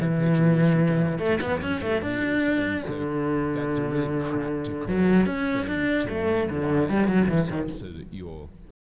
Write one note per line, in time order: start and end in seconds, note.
0.00 1.18 E3
1.18 1.39 A3
1.40 1.61 B3
1.61 1.81 C#4
1.81 2.01 A3
2.01 2.82 D4
2.87 4.87 D3
4.87 5.25 F#3
5.25 5.66 C#4
5.66 6.07 D4
6.08 6.49 A3
6.49 6.89 D3
6.89 7.07 G3
7.07 7.27 F#3
7.28 7.48 E3
7.49 7.70 D#3